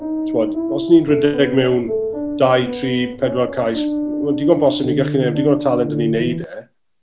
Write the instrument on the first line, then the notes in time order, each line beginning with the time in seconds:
tuba
0.00 D#4
0.54 E4
1.08 A3
1.32 B3
1.58 C#4
1.87 A3
2.13 D4
2.39 C#4
2.65 B3
3.22 C#4
3.74 D4
4.82 D3
5.34 D4
5.85 D3
6.16 E3